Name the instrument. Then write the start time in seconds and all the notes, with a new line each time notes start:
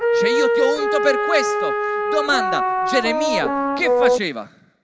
trombone
0.00 A#4
0.77 G#4
2.30 F#4
3.04 D#4
3.44 C#4
3.82 B3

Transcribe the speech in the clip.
Dice, io ti ho unto per questo. Domanda, Geremia, che faceva?